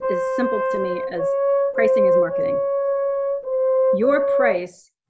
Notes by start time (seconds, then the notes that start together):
0.00 C5
1.16 C#5
1.74 C5
2.28 C#5
3.43 C5
4.00 C#5